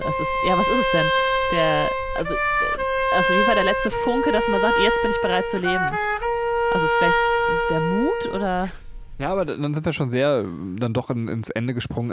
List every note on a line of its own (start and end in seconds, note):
0.00 2.23 C5
2.23 2.77 D5
2.77 3.90 C5
3.91 5.61 A#4
5.63 5.91 F#4
5.91 6.19 G#4
6.20 8.47 A#4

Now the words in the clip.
es ist, ja, was ist es denn? Der, also, äh, also wie war der letzte Funke, dass man sagt, jetzt bin ich bereit zu leben? Also vielleicht der Mut oder? Ja, aber dann sind wir schon sehr äh, dann doch in, ins Ende gesprungen.